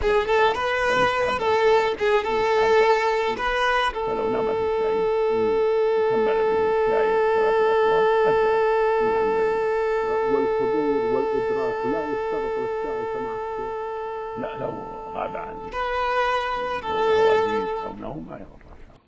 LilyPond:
\new Staff \with { instrumentName = "violin" } { \time 4/4 \tempo 4 = 107 gis'8 a'8 b'4. a'4 gis'8 | a'2 b'4 a'4~ | a'1~ | a'1~ |
a'1~ | a'1~ | a'1 | b'2 a'2 | }